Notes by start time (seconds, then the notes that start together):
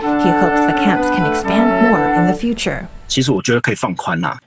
0.00 D3 D4 A4 F#5
0.48 D4
0.72 C#4
0.94 B3 B4
1.19 A3
1.41 G3 C#4 A4 E5
1.68 F#3
1.89 E3 D4 F#5
2.13 D3